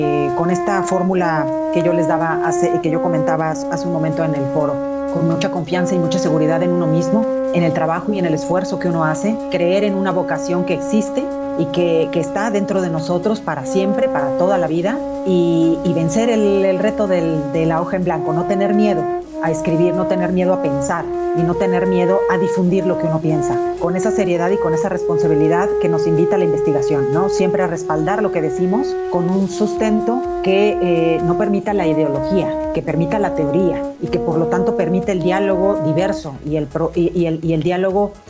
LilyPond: \new Staff \with { instrumentName = "horn" } { \time 4/4 \tempo 4 = 53 f'4 dis'4 f'8 c'8 cis'4~ | cis'4 c'2 cis'4~ | cis'1 | c'4 cis'2. |
f'4 dis'4 cis'8 f'8 ais'4 | dis'8 f'8 fis'8 ais'8 gis'2~ | gis'8 fis'4. f'2 | dis'4 cis'4 ais4 dis'4 | }